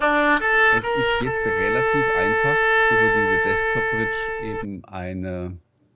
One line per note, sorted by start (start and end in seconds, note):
0.00 0.39 D4
0.39 0.81 A4
0.82 1.24 A#4
1.25 4.65 A4